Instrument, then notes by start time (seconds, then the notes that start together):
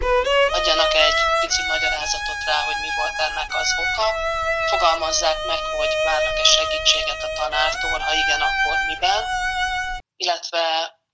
violin
0.01 B4
0.24 C#5
0.48 D#5
0.98 E5
1.49 F#5
2.00 G#5
3.49 F#5
4.01 E5
4.99 D#5
7.51 E5
7.75 F#5
7.99 G5
9.02 F#5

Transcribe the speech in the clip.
adjanak egy pici magyarázatot rá, hogy mi volt ennek az oka, fogalmazzák meg, hogy várnak-e segítséget a tanártól, ha igen, akkor miben, illetve